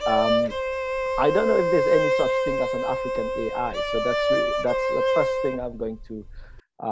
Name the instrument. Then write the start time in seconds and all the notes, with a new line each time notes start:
violin
0.00 D5
0.50 C5
3.73 D5
4.66 C5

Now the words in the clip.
Um, I don't know if there's any such thing as an African AI. So that's, that's the first thing I'm going to